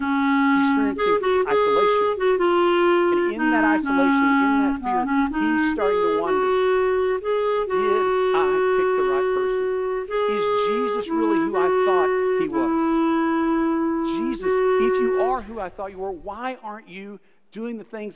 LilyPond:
\new Staff \with { instrumentName = "clarinet" } { \time 4/4 \tempo 4 = 125 cis'2 gis'8 fis'8 gis'4~ | gis'8 fis'8 f'2 dis'4 | cis'2 b8 cis'8 dis'4 | gis'4 fis'2 gis'4 |
fis'1~ | fis'4 gis'2 e'4 | fis'2 e'2~ | e'2 fis'2 | }